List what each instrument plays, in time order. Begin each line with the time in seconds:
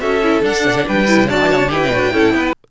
0.00 cello C#4, viola F#4, violin A4 E5
0.22 viola E4
0.42 cello D4, viola D4, violin F#5
0.86 cello G3, violin B4 G5
1.07 viola E4
1.28 cello D4, viola F#4, violin D5 A5
1.49 violin C#5
1.67 cello E4, viola G4, violin B4 G5
1.92 cello D4, viola F#4
2.12 cello C#4, viola E4, violin A4
2.33 cello B3, violin B4